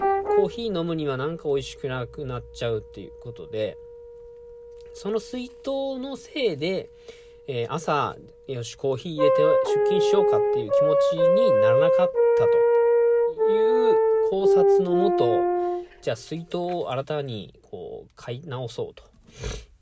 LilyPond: \new Staff \with { instrumentName = "horn" } { \time 4/4 \tempo 4 = 121 g'8 gis'8 ais'2.~ | ais'1~ | ais'1~ | ais'1~ |
ais'2~ ais'8 c''4 gis'8~ | gis'4. cis''4 c''4.~ | c''8 ais'2~ ais'8 a'4~ | a'4 g'4 f'2 | }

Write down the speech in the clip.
コーヒー飲むにはなんか美味しくなくなっちゃうっていうことで、その水筒のせいで、えー朝、よし、コーヒー入れて出勤しようかっていう気持ちにならなかったという考察のもと、じゃあ水筒を新たにこう買い直そうと